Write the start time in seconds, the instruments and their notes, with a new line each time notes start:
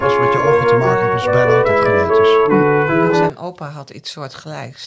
0.00 tuba C#4, trombone F4, horn G#4, trumpet C#5
0.43 tuba A#3, horn A#4
0.82 tuba F#3, trombone F#4
1.21 tuba B3, horn B4, trumpet D5
1.45 tuba A3
1.64 tuba G#3, trombone E4, trumpet E5
1.85 trumpet D5
2.07 tuba A3, horn A4, trumpet C#5
2.45 tuba D3, trombone F#4, trumpet B4
2.88 tuba E3, trombone E4, horn G#4
3.11 trombone D4